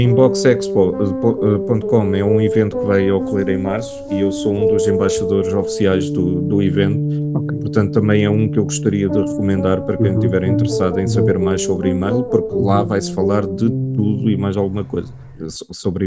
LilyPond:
\new Staff \with { instrumentName = "tuba" } { \time 4/4 \tempo 4 = 132 g2 c'4 g4 | gis4 a4 b4 c'4 | cis'4 d'4 a2~ | a4 d2.~ |
d1 | d'4 cis'2 d'8 a8 | ais8 a8 g4 c'8 b8 a8 g8 | f4 g4 c2 | }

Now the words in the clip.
inboxexpo.com é um evento que vai ocorrer em março e eu sou um dos embaixadores oficiais do, do evento. Okay. Portanto, também é um que eu gostaria de recomendar para quem uhum, estiver uhum, interessado em uhum. saber mais sobre e-mail, porque lá uhum. vai-se falar de tudo e mais alguma coisa sobre